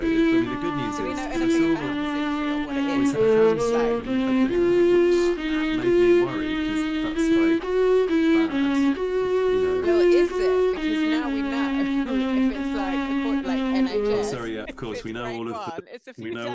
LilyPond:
\new Staff \with { instrumentName = "viola" } { \time 4/4 \tempo 4 = 134 e'4 d'2 e'4 | d'2 cis'4 a4 | ais4 c'4 f'2 | dis'4 f'4 dis'2 |
e'4 fis'4 e'4 cis'4 | fis'2 f'4 fis'4 | dis'4 cis'2 c'4 | cis'2 c'4 gis4 | }